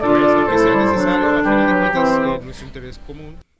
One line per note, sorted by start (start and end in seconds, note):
0.00 0.49 D4
0.00 0.49 F4
0.00 1.43 A4
0.00 0.46 D5
0.46 0.72 A3
0.46 0.94 E4
0.46 1.41 C5
0.72 0.94 G3
0.94 1.18 F#3
0.94 1.90 D4
1.20 1.44 D3
1.43 1.68 G3
1.43 2.38 G4
1.43 1.92 B4
1.68 1.92 F#3
1.90 2.40 E3
1.90 2.38 C4
1.90 2.42 C5